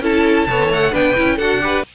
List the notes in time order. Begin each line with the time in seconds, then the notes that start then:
0.00 C#4 E4 A4 A5
0.49 B3 A4 C#5
0.69 A3 F#5
0.91 B3 D4 B4 G5
1.16 C#4 E4
1.36 D4 F#4 A4 F#5
1.60 G4 B4